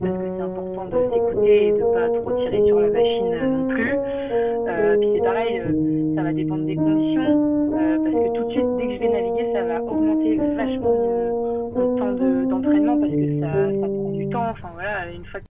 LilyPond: \new Staff \with { instrumentName = "tuba" } { \time 4/4 \tempo 4 = 133 fis2 b8 ais8 gis4 | ais4 b8 gis4 ais4 c'8~ | c'8 cis'4 ais4 gis4 ais8~ | ais8 dis2~ dis8 dis'4 |
d'4 dis'4 ais4 b4 | ais2 dis'4 d'8 c'8 | ais2 b4 c'4 | d'4 d4 g2 | }